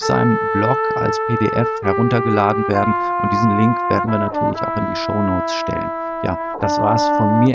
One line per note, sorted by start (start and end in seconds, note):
0.01 1.82 A4
1.82 2.73 G4
2.73 4.07 F4
4.07 4.30 E4
4.31 4.54 D4
4.54 6.58 E4
6.61 7.49 D4